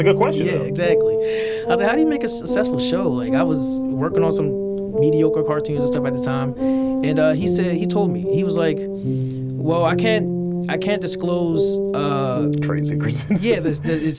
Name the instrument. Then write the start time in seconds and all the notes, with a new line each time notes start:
tuba
0.00 G3
0.83 A3
1.64 A#3
2.47 B3
3.27 C4
4.10 G3
4.92 A3
5.75 B3
6.58 C4
7.40 F3
8.22 G3
9.03 C3
9.86 F3
10.68 F#3
11.52 G3
12.33 D3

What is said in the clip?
a good question. Yeah, though. exactly. I was like, how do you make a successful show? Like, I was working on some mediocre cartoons and stuff at the time, and uh, he said he told me he was like, well, I can't. I can't disclose. Uh, Trade secrets. yeah, the, the, it's